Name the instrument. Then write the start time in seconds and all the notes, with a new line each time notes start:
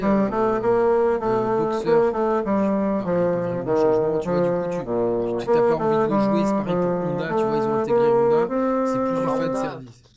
bassoon
0.01 G3
0.30 A3
0.62 A#3
1.19 A3
1.85 A#3
2.12 A3
2.44 G3
3.04 F3
3.64 D#3
4.24 F3
4.84 A#2
5.45 A#3
5.78 A3
6.08 G3
6.65 F3
7.28 A3
7.87 A#3
8.48 C4